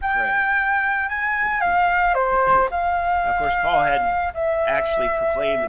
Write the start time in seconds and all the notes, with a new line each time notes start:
0.01 G5
1.09 G#5
1.60 F5
2.14 C5
2.71 F5
4.33 E5